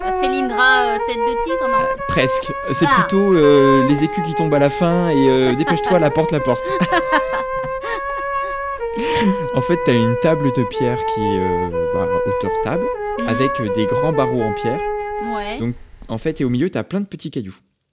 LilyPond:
\new Staff \with { instrumentName = "flute" } { \time 4/4 \tempo 4 = 123 fis'4 gis'4 ais'4 c''4 | cis''8 c''8 cis''2 c''4 | gis'2 ais'4 gis'4~ | gis'8 ais'8 c''2. |
cis''2 ais'4 b'4~ | b'2 a'2 | b'4. a'8 b'8 gis'8 cis''4 | b'4 a'8 gis'2~ gis'8 | }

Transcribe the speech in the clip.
Félindra, euh, tête de tigre, non? Euh, presque. C'est Ah. plutôt euh, les écus qui tombent à la fin et dépêche-toi, la porte, la porte. en fait, tu as une table de pierre qui est bah, hauteur table, Mhm. avec des grands barreaux en pierre. Ouais. Donc, en fait, et au milieu, tu as plein de petits cailloux.